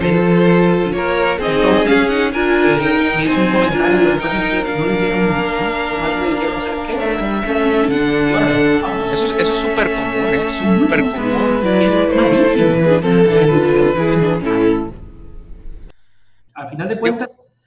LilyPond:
<<
  \new Staff \with { instrumentName = "violin" } { \time 4/4 \tempo 4 = 129 c''2 cis''4 dis''4 | f''8 fis''8 gis''4 g''4 gis''4~ | gis''4 g''4 f''2~ | f''2. e''4~ |
e''4 fis''2 e''4~ | e''1~ | e''4 d''4 c''4 b'4 | a'4 b'2 a'4 | }
  \new Staff \with { instrumentName = "violin" } { \time 4/4 a'2 ais'4 gis'4~ | gis'4 ais'2 c''4 | ais'1~ | ais'1 |
a'1~ | a'1 | b'2~ b'8 a'4 gis'8 | a'2 gis'4 e'4 | }
  \new Staff \with { instrumentName = "viola" } { \time 4/4 f'2. dis'4 | cis'8 dis'8 f'4 dis'2 | f'4 dis'4 d'2~ | d'1 |
cis'4 d'2 cis'4~ | cis'1 | b4 e'2~ e'8. d'16 | c'8 d'16 e'16 f'4 e'8 d'8 cis'4 | }
  \new Staff \with { instrumentName = "cello" } { \time 4/4 f2 ais4 c'4 | cis'4 d'4 dis'4 c'4 | d'4 dis'4 ais2~ | ais2. a8 g8 |
a4 d2 a4~ | a1 | gis4 fis8 gis8 a4 e4 | f8 e8 d4 e4 a,4 | }
>>